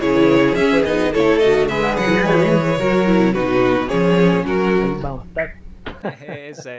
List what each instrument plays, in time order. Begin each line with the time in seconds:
0.00 cello C#3, viola E4, violin G#4 C#5
0.54 cello C#4, viola C#4, violin E5
0.85 cello B3, viola D#4, violin D#5
1.12 cello A3, viola E4, violin A4 C#5
1.38 viola F#4, violin D#5
1.68 cello G#3, viola G#4, violin B4 E5
1.96 cello F#3, violin F#5
2.24 cello E3, violin C#5
2.78 cello F#3, viola F#4, violin A#4
3.06 viola E4
3.33 cello B2, viola D#4, violin F#4 B4
3.87 cello F3, viola C#4, violin G#4 C#5
4.44 cello F#3, violin F#4 A#4